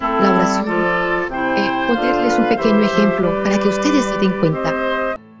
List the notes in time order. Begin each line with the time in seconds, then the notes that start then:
0.00 A3 C4 E4 A4
0.35 G3
0.62 F3 F4 A4 D5
1.27 C3 E4 C5 G5
1.93 D3 F4 F5
2.26 B4
2.56 E3 G4 C5 E5
2.92 F3
3.21 G3 B4 D5
4.50 C4 C5 D#5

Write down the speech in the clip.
la oración eh, ponerles un pequeño ejemplo para que ustedes se den cuenta